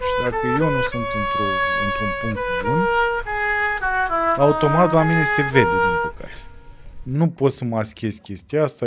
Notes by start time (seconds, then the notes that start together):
0.00 B4
0.31 A4
0.60 B4
0.91 C#5
2.35 B4
2.63 A#4
3.25 G#4
3.80 F#4
4.09 E4
4.38 D#4
4.98 G#4
5.53 A#4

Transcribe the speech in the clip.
Și dacă eu nu sunt într-o, într-un punct bun, automat la mine se vede, din păcate. Nu pot să maschez chestia asta.